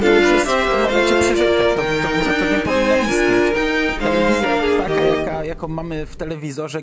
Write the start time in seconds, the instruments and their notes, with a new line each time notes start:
0.00 cello D4, viola F4, violin A4 F5
0.23 violin B4
0.44 cello C4, viola G4, violin C5 E5
0.67 cello A#3
0.89 cello A3, viola F4, violin F5
1.33 cello A#3, violin A#4 D5
1.75 cello D#3, viola D#4, violin G5
2.24 cello D4
2.65 cello C4, violin C5 G#5
3.06 cello D4, viola F4, violin A#4
3.54 viola D#4, cello D#4, violin G5
3.99 cello G#3, violin C5 F5
4.41 cello A#3, viola D4, violin A#4
4.61 violin G#4
4.86 cello D#3, viola A#3, violin G4 D#5